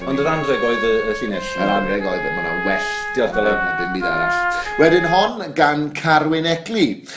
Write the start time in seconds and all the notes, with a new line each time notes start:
0.00 C#5
1.32 C5
1.99 G#4
3.31 F#4
4.00 F4
4.64 G#4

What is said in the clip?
Ond yr anreg oedd y, y llinell. Yr anreg oedd, mae yna well. Diolch Dylan. Na dim byd arall. Wedyn hon gan Carwyn Ecli.